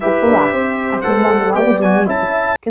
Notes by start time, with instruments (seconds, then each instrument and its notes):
0.00 tuba E4, trombone G4, horn B4, trumpet E5
0.26 tuba D4
0.51 tuba C4, horn C5
1.01 tuba B3, trombone A4, trumpet F#5
1.28 tuba A3
1.53 tuba B3, trombone G4, horn D5, trumpet G5
1.81 trombone F#4, trumpet G#5
2.05 tuba C#4, trombone E4, horn E5, trumpet A5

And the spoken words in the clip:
popular, afirmando logo de início que